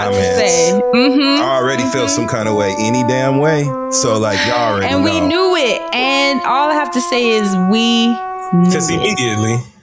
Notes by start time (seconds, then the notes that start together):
0.00 B3
1.20 E4
2.41 D4
3.61 C4
4.20 D4
4.79 E4
6.00 F4
7.22 F#4